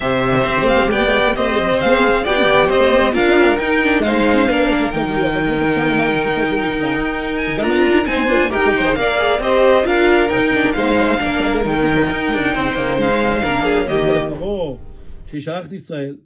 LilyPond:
<<
  \new Staff \with { instrumentName = "violin" } { \time 4/4 \tempo 4 = 134 e''4. f''8 g''4 dis''4 | f''4 g''4 dis''4 f''4 | g''4 f''2 g''4~ | g''1~ |
g''8 gis''8 ais''4 gis''4 g''4 | f''4 dis''4 f''4 g''4 | f''2 g''2~ | g''4 f''2 dis''4 | }
  \new Staff \with { instrumentName = "violin" } { \time 4/4 c''2 d''4 c''4~ | c''4 d''4 c''4 ais'4~ | ais'4 c''4 ais'2~ | ais'1~ |
ais'2 c''4 ais'8 c''8 | d''4 c''4 ais'2 | c''4 ais'2. | c''2 ais'8 gis'8 g'4 | }
  \new Staff \with { instrumentName = "viola" } { \time 4/4 g'1 | gis'4 g'2 f'4 | dis'8 d'8 dis'4 d'4 dis'4~ | dis'1~ |
dis'4 f'4 dis'8 f'8 g'8. gis'16 | ais'8 gis'8 g'4 f'4 dis'8 d'8 | dis'4 d'4 dis'2~ | dis'2 d'4 ais4 | }
  \new Staff \with { instrumentName = "cello" } { \time 4/4 c4 c'4 b4 c'4~ | c'4 b4 c'4 d'4 | dis'4 gis4 ais4 dis4~ | dis2. dis'4~ |
dis'4 d'4 c'8 d'8 dis'4 | ais4 c'4 d'4 dis'4 | gis4 ais4 dis4 dis'8 d'8 | c'8 ais8 gis4 ais4 dis4 | }
>>